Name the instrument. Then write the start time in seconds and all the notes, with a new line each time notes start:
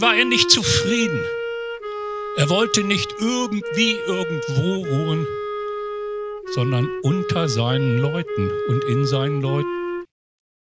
clarinet
0.00 F4
0.61 A#4
1.79 G#4
3.60 A#4
4.81 G#4
6.42 F#4
7.02 G#4
7.65 A#4
8.24 G#4
9.43 F4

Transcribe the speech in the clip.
war er nicht zufrieden. Er wollte nicht irgendwie irgendwo ruhen, sondern unter seinen Leuten und in seinen Leuten.